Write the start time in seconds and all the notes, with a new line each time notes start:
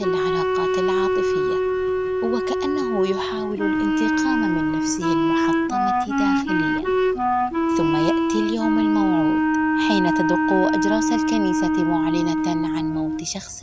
0.00 F#4
3.57 D#4
5.00 E4
5.69 B3
6.07 C#4
6.44 D#4
6.81 F#4
7.14 B3
7.50 E4
8.56 D#4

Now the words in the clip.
العلاقات العاطفية وكأنه يحاول الانتقام من نفسه المحطمة داخليا. ثم يأتي اليوم الموعود. حين تدق أجراس الكنيسة معلنة عن موت شخص